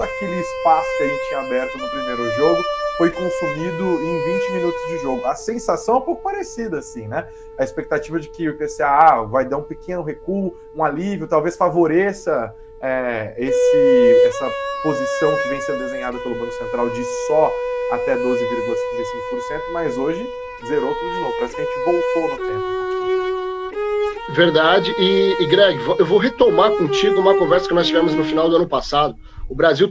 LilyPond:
\new Staff \with { instrumentName = "violin" } { \time 4/4 \tempo 4 = 67 c''2 d''4. c''8 | b'2 a'2~ | a'1~ | a'2. b'4 |
cis''2 b'2~ | b'2. ais'4 | b'4 fis'4. gis'8 ais'4~ | ais'4. gis'8 g'4 dis'4 | }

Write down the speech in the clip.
aquele espaço que a gente tinha aberto no primeiro jogo foi consumido em 20 minutos de jogo. A sensação é um pouco parecida, assim, né? A expectativa de que o IPCA ah, vai dar um pequeno recuo, um alívio, talvez favoreça é, esse, essa posição que vem sendo desenhada pelo Banco Central de só até 12,75%, mas hoje zerou tudo de novo. Parece que a gente voltou no tempo um pouquinho, né? Verdade. E, e, Greg, eu vou retomar contigo uma conversa que nós tivemos no final do ano passado. O Brasil